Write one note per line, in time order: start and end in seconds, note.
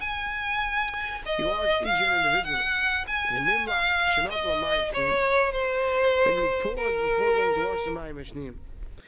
0.00 1.22 G#5
1.25 1.84 D#5
1.84 2.44 F5
2.44 3.05 F#5
3.07 3.67 G#5
3.67 4.28 F5
4.29 4.91 D#5
4.93 5.52 C#5
5.52 6.74 C5
6.77 7.99 A#4